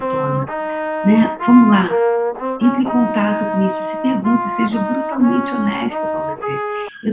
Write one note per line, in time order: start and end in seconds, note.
0.00 0.47 C4
0.47 1.39 D#4
1.39 1.87 F4
1.87 2.34 A#3
2.39 2.60 C4
2.60 2.83 C#4
2.88 4.24 D#4
4.24 4.71 F4
4.71 5.19 D#4
5.20 5.90 C#4
5.90 6.37 D#4
6.41 6.88 G#4